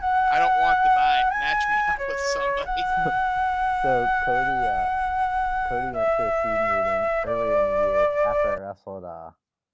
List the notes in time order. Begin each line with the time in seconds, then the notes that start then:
0.00 F#5
1.30 G#5
1.98 C#5
2.65 F#5
5.93 E5
7.26 D5